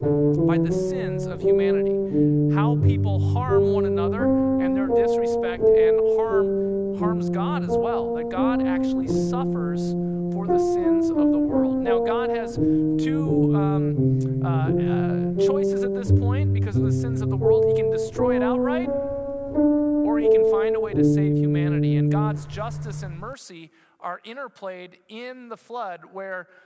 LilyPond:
\new Staff \with { instrumentName = "tuba" } { \time 4/4 \tempo 4 = 86 d8 e8 fis4 g4 d4 | g,4 g4 c'4 ais4 | a4 g4 f4 ais4 | c'4 f2 f'8 e'8 |
d'8 c'8 ais4 dis4 d4 | c4 f4 g4 g,4 | c4 a4 b4 cis'4 | d'4 a4 d2 | }